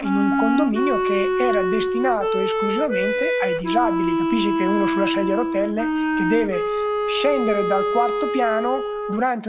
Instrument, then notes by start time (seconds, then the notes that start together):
clarinet
0.00 C#4
0.72 F#4
2.18 A4
2.88 B4
3.62 E4
5.75 D#4
6.49 G#4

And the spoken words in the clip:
in un condominio che era destinato esclusivamente ai disabili. Capisci che uno sulla sedia a rotelle che deve scendere dal quarto piano durante